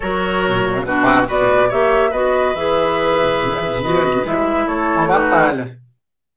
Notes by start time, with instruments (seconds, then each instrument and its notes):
0.00 bassoon F#3, clarinet F#4, oboe A#4, flute C#5
0.84 bassoon B2, clarinet D4, oboe F#4, flute B4
1.26 bassoon B3, clarinet F#4, oboe B4, flute D5
1.69 bassoon A#3, clarinet G4, oboe C#5, flute E5
2.10 bassoon B3, clarinet F#4, oboe B4, flute D#5
2.54 bassoon E3, clarinet G#4, flute E5
3.82 bassoon B3, clarinet F#4, flute D#5
4.24 bassoon G#3, clarinet E4, flute E5
4.67 bassoon A3, oboe A4, flute C#5
5.08 clarinet D#4, oboe F#4, flute B4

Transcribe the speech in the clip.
Sim, não é fácil, né? Não, não mesmo. O dia a dia ali é uma batalha.